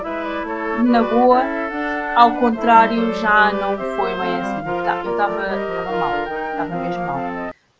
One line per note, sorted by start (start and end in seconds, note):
0.00 0.43 G#3
0.00 0.83 E4
0.00 0.46 B4
0.00 0.24 E5
0.24 0.44 D5
0.43 0.84 A3
0.43 0.84 A4
0.43 0.87 C#5
0.84 1.28 B3
0.84 1.28 F#4
0.84 1.26 B4
0.84 1.28 D5
1.29 1.71 C#4
1.29 1.70 E4
1.29 2.33 A4
1.29 1.69 E5
1.69 2.53 D4
1.69 2.54 D4
1.69 2.52 F#5
2.33 2.51 B4
2.51 2.72 A3
2.51 2.92 E4
2.51 3.35 C5
2.51 2.96 E5
2.72 2.93 G3
2.92 3.36 F#3
2.92 3.34 A4
2.92 3.77 D5
3.34 3.78 G3
3.34 4.17 G4
3.34 3.77 B4
3.77 3.99 C4
3.77 4.62 C5
3.77 4.18 E5
4.00 4.16 A#3
4.16 4.37 A3
4.16 4.60 C4
4.16 5.04 F5
4.41 4.62 G3
4.64 5.04 F3
4.64 5.45 F4
4.64 4.82 A#4
4.82 5.03 A4
5.04 5.24 A#3
5.04 7.12 A#4
5.04 5.46 D5
5.24 5.45 A3
5.45 5.67 G3
5.45 5.86 G4
5.45 5.86 D#5
5.67 5.87 F3
5.86 6.08 D#3
5.86 6.29 F4
5.86 6.25 F5
6.09 6.28 D3
6.25 6.69 D#3
6.25 6.50 D#4
6.25 6.67 G5
6.51 6.70 D4
6.69 7.51 F3
6.69 6.91 C4
6.69 7.32 F5
6.92 7.12 A#3
7.12 7.51 C4
7.12 7.51 A4
7.33 7.51 D#5